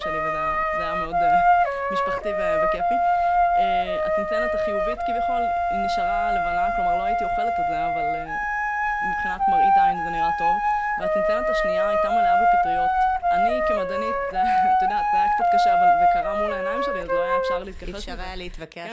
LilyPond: \new Staff \with { instrumentName = "flute" } { \time 4/4 \tempo 4 = 109 dis''2 f''4 cis''4 | dis''4 f''2 dis''4~ | dis''4 f''2.~ | f''2. gis''4~ |
gis''4 g''4 gis''2 | dis''2 f''4 fis''4 | f''8 dis''8 cis''4 fis''4 gis''4 | f''4. dis''8 cis''4 c''4 | }